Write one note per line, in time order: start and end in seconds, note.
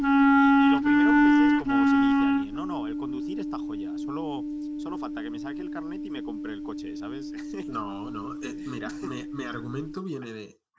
0.00 0.80 C#4
0.81 1.61 D4
1.65 2.44 C#4
2.44 9.97 D4